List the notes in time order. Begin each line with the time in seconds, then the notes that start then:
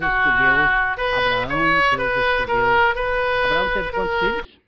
0.00 F#4
0.97 B4
1.49 C#5
1.98 B4
2.47 A#4
2.95 B4
3.92 A#4